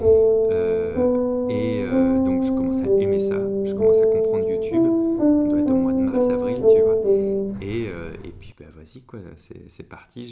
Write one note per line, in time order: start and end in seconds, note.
0.00 0.94 A3
0.95 1.88 B3
1.90 2.84 C4
2.84 3.78 G3
3.78 4.71 A3
4.71 5.18 E4
5.19 5.65 D4
5.65 6.12 C4
6.13 6.60 B3
6.61 7.04 A3
7.04 7.50 G3